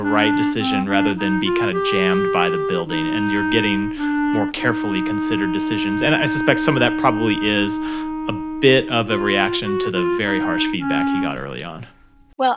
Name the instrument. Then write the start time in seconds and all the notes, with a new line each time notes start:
clarinet
0.00 D4
0.56 C4
0.85 D4
1.15 D#4
1.43 F4
1.71 G4
2.86 D#4
3.95 D4
4.56 D#4
9.06 F4
9.62 F#4
9.92 F4
10.22 D#4
10.76 C#4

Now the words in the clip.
right decision rather than be kind of jammed by the building. And you're getting more carefully considered decisions. And I suspect some of that probably is a bit of a reaction to the very harsh feedback he got early on. Well,